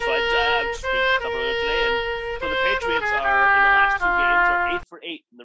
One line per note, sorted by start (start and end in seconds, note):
0.00 0.76 A#4
0.83 1.20 C5
1.20 2.40 A#4
2.40 2.80 C5
2.81 3.00 A#4
3.00 3.20 G#4
3.23 3.99 G4
3.99 4.79 F4